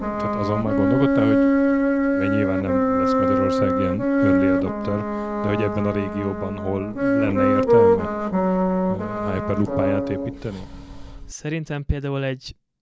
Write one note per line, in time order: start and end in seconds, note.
0.00 0.64 G#3
0.64 2.64 C#4
2.65 3.96 C4
3.96 4.63 C#4
4.63 6.94 G#3
6.94 7.27 C#4
7.33 7.65 C4
7.65 7.96 A#3
7.96 8.30 G#3
8.31 8.97 F#3
8.97 9.64 G#3
9.65 10.31 C#3